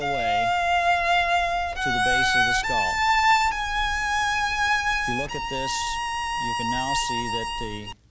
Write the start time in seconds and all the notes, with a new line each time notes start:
0.00 F5
1.75 F#5
2.63 A5
3.51 G#5
5.29 A#5